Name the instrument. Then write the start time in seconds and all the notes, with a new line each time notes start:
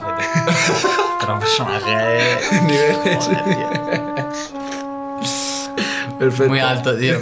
trombone
0.00 E4
0.82 F4
1.40 A4
1.65 G4
1.83 F4
2.01 E4
2.46 D4
4.49 C#4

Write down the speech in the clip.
Getafe, tío. Pero un personaje. Niveles. Joder, tío. Perfecto. Muy alto, tío.